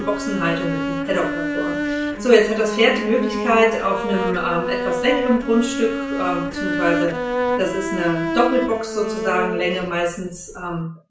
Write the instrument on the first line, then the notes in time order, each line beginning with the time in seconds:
cello
0.00 C#4
1.06 D4
2.16 G#3
3.79 A#3
4.36 B3
5.41 C#4
6.55 D4
7.11 B3
7.61 E4
8.72 A3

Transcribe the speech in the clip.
Boxenhaltung mit einem Paddock davor. So, jetzt hat das Pferd die Möglichkeit, auf einem ähm, etwas längeren Grundstück, ähm, beziehungsweise das ist eine Doppelbox sozusagen, Länge meistens ähm,